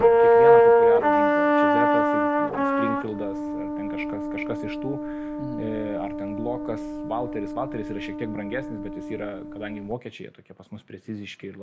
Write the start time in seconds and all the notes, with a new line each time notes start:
0.00 A#3
1.00 D4
2.54 C#4
3.05 D4